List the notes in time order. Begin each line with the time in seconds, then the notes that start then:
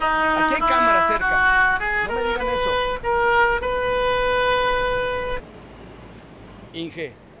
0.00 D#4
0.59 E4
1.19 F#4
1.79 G#4
2.08 A#4
2.38 B4
3.03 A#4
3.61 B4